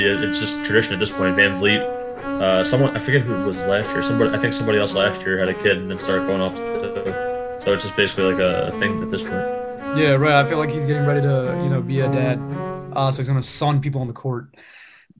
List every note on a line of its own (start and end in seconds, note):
0.00 1.09 D4
1.10 1.63 C#4
1.63 2.18 B3
2.21 2.45 C#4
2.45 3.26 D4
3.26 3.53 C#4
3.54 3.82 B3
3.84 4.90 C#4
4.90 5.44 F#3
5.45 6.00 G#3
6.01 6.53 C#4
6.53 7.07 A#3
7.08 7.61 B3
7.61 8.16 D#4
8.17 8.45 C#4
8.46 8.71 B3
8.71 9.26 A3
9.28 9.80 B3
9.80 10.34 C#4
10.39 10.91 A#3
10.91 11.45 B3
11.45 12.00 F3
12.00 12.53 C#3
12.53 13.07 F#3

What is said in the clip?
It's just tradition at this point. VanVleet, uh, someone I forget who it was last year. Somebody I think somebody else last year had a kid and then started going off. To, so it's just basically like a, a thing at this point. Yeah, right. I feel like he's getting ready to, you know, be a dad. Uh, so he's gonna sun people on the court.